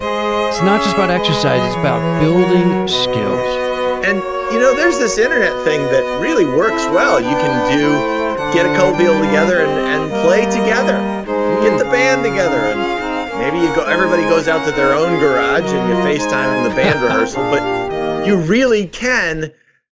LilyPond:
<<
  \new Staff \with { instrumentName = "violin" } { \time 4/4 \tempo 4 = 104 dis''4 e''4 dis''4 cis''4~ | cis''4 dis''2 cis''4~ | cis''4 dis''2~ dis''8 e''8 | fis''8 g''2 fis''4 g''8 |
f''8 dis''2. c''8~ | c''8 f''2. fis''8 | gis''4 fis''4 f''4 dis''4 | gis''4 g''4 f''4 dis''4 | }
  \new Staff \with { instrumentName = "saxophone" } { \time 4/4 c''4 cis''4 b'2 | ais'4 b'2 cis''4~ | cis''4 b'2~ b'8 a'8~ | a'8 b'4 c''2 b'8~ |
b'8 g'4 ais'2 gis'8~ | gis'2. ais'4 | c''4 ais'4 gis'4 ais'4 | c''4 ais'4 gis'8 g'4. | }
  \new Staff \with { instrumentName = "saxophone" } { \time 4/4 gis'1 | fis'1~ | fis'2.~ fis'8 e'8~ | e'8 d'4 e'4 d'4.~ |
d'8 c'4 ais2 dis'8~ | dis'8 cis'4 dis'8 f'8 dis'8 cis'4 | dis'4 cis'8 dis'8 f'8 gis'8 fis'8 f'8 | dis'4. c'8 d'4 ais4 | }
  \new Staff \with { instrumentName = "cello" } { \time 4/4 gis4 cis'4 gis8 fis8 e4 | fis4 b,4 b4 ais4~ | ais4 b2~ b8 c'8~ | c'8 b4 a4 d4 g8~ |
g8 c'4 g2 gis8~ | gis8 cis4. cis'8 c'8 ais4 | gis4 ais8 c'8 cis'4 fis4 | gis4 ais4 ais,4 dis4 | }
>>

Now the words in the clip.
It's not just about exercise, it's about building skills. And, you know, there's this internet thing that really works well. You can do, get a people together and, and play together, mm. get the band together. And maybe you go, everybody goes out to their own garage and you FaceTime the band rehearsal, but you really can